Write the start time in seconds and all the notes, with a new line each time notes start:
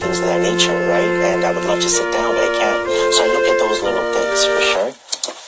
0.00 F3 F4 A4 C5
1.90 A#3 A#4 D5
2.84 A3 C5
3.83 A#3 A#4 D5
4.27 G4